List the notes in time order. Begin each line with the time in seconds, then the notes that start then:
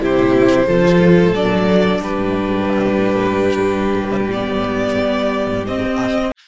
0.00 C3 E4 G4 C5
0.66 F3 F4 A4
1.32 F#3 D4 D5
2.00 G3 G4 B4
4.31 B3 D5
5.67 C4 D#5